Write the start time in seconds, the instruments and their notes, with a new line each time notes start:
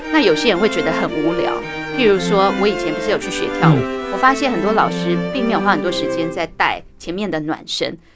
0.00 cello D#4, viola D#4, violin A#4 G5
0.27 viola D4
0.54 cello A3, viola C4, violin C5 F5
1.08 cello A#3, viola F4, violin A#4 D5
1.60 cello D#3, viola D#4, violin G5
1.91 viola D4
2.12 cello F3, viola C4, violin A4 F5
2.38 cello G3, violin B4
2.66 cello A3, viola F4, violin C5
2.94 viola D#4
3.19 cello B3, viola D4, violin G4 G5
3.48 violin F5
3.74 viola C4, cello C4, violin E5
4.00 cello B3
4.26 cello A3, violin A4
4.53 cello G3
4.79 cello F3, violin D5
5.31 cello G3, viola B3, violin G4
5.83 cello C3, viola E4, violin C5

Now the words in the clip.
那有些人会觉得很无聊，譬如说我以前不是有去学跳舞，我发现很多老师并没有花很多时间在带前面的暖身。